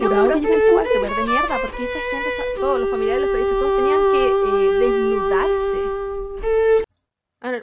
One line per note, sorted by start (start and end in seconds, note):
0.00 0.38 G4
0.43 0.85 A4
0.85 1.06 B4
1.08 1.27 C#5
1.27 1.48 D5
1.48 1.70 C5
1.72 2.56 B4
2.56 6.42 G4
6.42 6.84 A4